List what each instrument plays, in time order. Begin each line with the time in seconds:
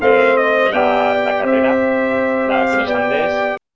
0.00 tuba A3, trombone C4, horn C5, trumpet F5
0.37 trumpet D#5
0.72 tuba B3, trombone G4, horn D5, trumpet G5
1.43 tuba C4, horn C5, trumpet E5
2.50 trumpet F5
2.85 tuba B3, horn D5, trumpet G5